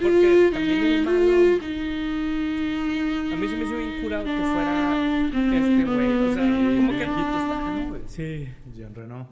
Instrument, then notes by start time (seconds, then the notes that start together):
viola
0.00 F4
0.52 D#4
1.06 F4
1.61 D#4
4.25 D4
5.33 C4
5.86 B3
6.36 C4
6.90 D4